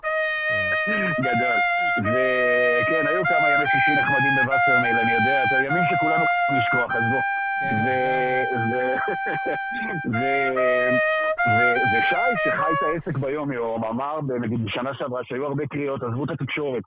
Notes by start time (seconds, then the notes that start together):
0.03 D#5
1.22 F5
2.04 D#5
3.24 F5
3.64 G5
4.05 G#5
4.50 F5
4.83 G5
5.68 F5
6.88 G5
10.12 F5
10.55 D#5
11.37 F5
11.74 G5
12.15 F5
12.35 D#5
12.56 C#5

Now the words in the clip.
כן. גדול. וכן, היו כמה ימי שישי נחמדים בווסרמיל, אני יודע, ימים שכולנו יכולים לשכוח, אז בוא. כן, ושי, שחי את העסק ביום-יום, אמר, נגיד בשנה שעברה, שהיו הרבה קריאות, עזבו את התקשורת,